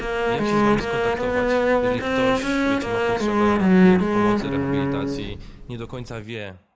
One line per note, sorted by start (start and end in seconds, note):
0.00 0.38 A#3
0.38 0.79 G#3
0.79 1.17 A#3
1.17 1.97 B3
2.01 2.41 C4
2.41 2.81 C#4
2.81 3.19 A#3
3.19 3.60 G#3
3.60 4.00 F#3
4.00 4.40 G#3
4.41 5.22 C#3